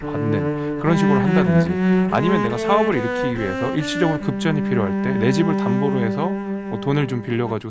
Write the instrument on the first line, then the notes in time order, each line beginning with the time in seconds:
cello
0.01 D3
0.84 G3
1.25 F#3
1.45 E3
1.67 F#3
2.09 G#3
2.50 A3
2.93 B3
3.37 C4
3.78 D4
4.19 G3